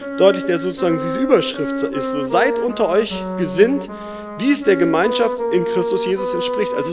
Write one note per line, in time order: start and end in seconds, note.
0.00 0.74 C#4
0.77 1.53 C4
1.53 1.91 C#4
1.92 2.29 C4
2.29 2.67 A#3
2.67 3.05 G#3
3.10 3.86 F#3
3.86 4.59 G#3
4.59 4.98 C#4
5.01 5.37 B3
5.37 6.14 A#3
6.15 6.92 B3